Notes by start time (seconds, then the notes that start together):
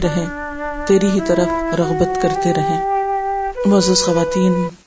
0.02 D4
1.18 E4
1.79 F#4
2.35 G4
3.55 B4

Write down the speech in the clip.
رہیں، تیری ہی طرف رغبت کرتے رہیں۔ معزز خواتین،